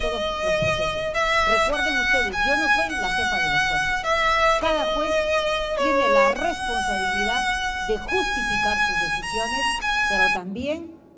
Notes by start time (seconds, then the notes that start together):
0.00 D#5
1.14 E5
1.72 F#5
2.32 G#5
2.89 F#5
4.03 E5
4.62 D#5
5.77 C#5
6.35 F#5
8.07 G#5
9.22 A#5
9.81 G#5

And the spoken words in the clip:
todos los procesos. Recuerden ustedes, yo no soy la jefa de los jueces. Cada juez tiene la responsabilidad de justificar sus decisiones, pero también